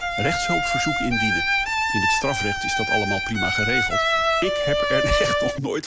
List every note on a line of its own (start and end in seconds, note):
0.00 1.10 F5
1.10 1.65 G5
1.65 2.21 A5
2.21 3.33 G5
3.34 3.90 F#5
3.90 4.43 E5
4.43 5.55 D5